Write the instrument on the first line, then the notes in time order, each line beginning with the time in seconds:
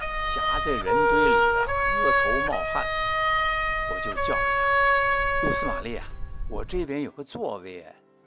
oboe
0.00 D#5
0.86 A#4
1.67 C#5
2.51 D#5
4.15 C#5